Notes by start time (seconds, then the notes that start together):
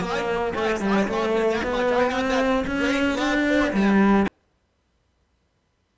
0.00 A#3
0.55 A3
0.80 G3
1.08 A3
1.63 B3
2.11 C4
2.67 C#4
3.18 D4
3.73 G3